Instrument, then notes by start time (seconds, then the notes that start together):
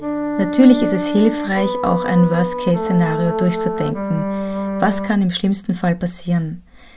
bassoon
0.00 D4
1.53 B3
2.73 A3
3.93 G3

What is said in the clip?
Natürlich ist es hilfreich, auch ein Worst-Case-Szenario durchzudenken. Was kann im schlimmsten Fall passieren?